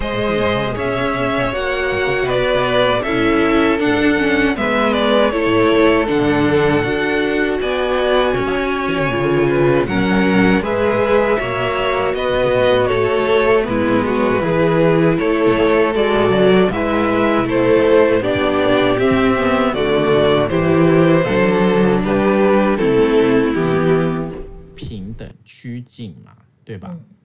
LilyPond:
<<
  \new Staff \with { instrumentName = "violin" } { \time 4/4 \tempo 4 = 79 dis''4 e''4 fis''4 d''4 | e''4 fis''4 e''8 d''8 cis''4 | fis''2 gis''2~ | gis''4 fis''4 e''2 |
dis''4 cis''4 b'2 | cis''4 d''4 e''4 c''4 | d''4 e''4 d''4 c''4~ | c''4 b'4 a'4 g'4 | }
  \new Staff \with { instrumentName = "violin" } { \time 4/4 c''4 cis''2 b'4 | a'2 b'4 a'4~ | a'2 d''4 cis''4~ | cis''8 b'8 ais'4 b'4 cis''4 |
b'4 a'4 e'8 fis'8 gis'4 | a'2 b'4 a'4 | g'2 fis'4 g'4 | a'4 g'4 e'2 | }
  \new Staff \with { instrumentName = "viola" } { \time 4/4 gis'2 fis'2 | e'4 d'8 cis'8 b4 e'4 | d'4 fis'2. | f'4 cis'4 gis'4 fis'4~ |
fis'2 b4 e'4~ | e'4 fis'4 e'2 | d'4 c'8 b8 a4 e'4 | d'2 c'4 b4 | }
  \new Staff \with { instrumentName = "cello" } { \time 4/4 gis4 cis'4 ais4 b4 | cis'4 d'4 gis4 a4 | d4 d'4 b4 cis'4 | cis4 fis4 gis4 ais4 |
b4 a4 gis4 e4 | a4 gis8 fis8 gis4 a4 | b4 c'4 d4 e4 | fis4 g4 a4 e4 | }
>>